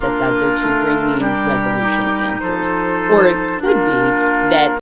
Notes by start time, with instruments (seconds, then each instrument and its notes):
0.00 bassoon A#3, clarinet D4, oboe F4, flute A#4
0.61 bassoon A3
1.18 bassoon G3, oboe G4
1.79 clarinet D#4
2.40 bassoon F3, oboe A4, flute C5
3.58 bassoon A#3, clarinet D4, oboe F4, flute A#4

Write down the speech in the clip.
that's out there to bring me resolution answers or it could be that